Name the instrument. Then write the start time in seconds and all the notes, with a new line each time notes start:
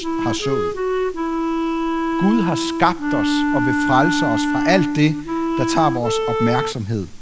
clarinet
0.00 E4
0.39 G#4
0.73 F#4
1.13 E4
2.98 D4
5.24 E4
6.01 A4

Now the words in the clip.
har sået. Gud har skabt os og vil frelse os fra alt det, der tager vores opmærksomhed